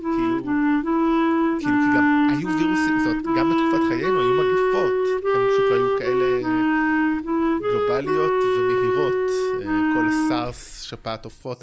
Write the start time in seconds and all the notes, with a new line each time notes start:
0.00 E4
0.43 D4
0.83 E4
1.61 D4
2.41 D#4
3.23 E4
4.00 F#4
5.21 G4
6.01 F#4
6.40 D#4
7.23 E4
7.60 G#4
8.04 F#4
9.62 D#4